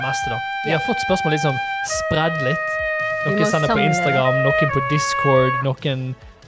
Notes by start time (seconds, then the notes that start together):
0.00 G5
1.89 D#5
3.75 F5
4.24 D#5
4.68 C#5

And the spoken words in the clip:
meste, da. Vi Ja. har fått spørsmål liksom spredd litt. Noen sender på Instagram, det. Noen på Discord, noen